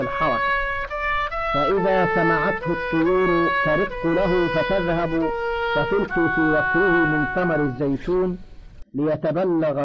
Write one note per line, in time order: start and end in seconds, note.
0.00 0.87 C#5
0.89 1.30 D5
1.30 1.74 E5
1.75 2.61 A4
2.61 3.04 B4
3.04 3.89 C#5
3.89 5.20 B4
5.21 6.08 A#4
6.09 7.83 F#4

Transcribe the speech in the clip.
الحركة. فإذا سمعته الطيور ترق له فتذهب فتلقي في وكره من ثمر الزيتون ليتبلغ